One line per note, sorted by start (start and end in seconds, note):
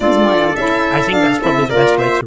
0.00 0.55 D4
0.00 0.54 F4
0.00 1.69 A4
0.00 0.55 D5
0.55 1.12 C#4
0.55 1.09 E4
0.55 1.11 E5
1.09 1.37 D4
1.09 1.40 D4
1.09 1.39 F5
1.39 1.70 C4
1.39 1.67 E4
1.39 1.69 E5
1.69 2.21 A#3
1.69 2.21 F4
1.69 1.97 A#4
1.69 1.97 D5
1.98 2.21 C5
1.98 2.21 E5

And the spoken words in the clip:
was my idea. I think that's probably the best way to